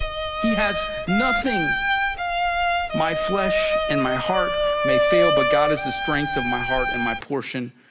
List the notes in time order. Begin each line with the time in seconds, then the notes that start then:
0.00 D#5
1.07 F5
1.44 G5
2.17 F5
2.89 D#5
4.33 D5
5.76 G5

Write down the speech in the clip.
He has nothing. My flesh and my heart may fail, but God is the strength of my heart and my portion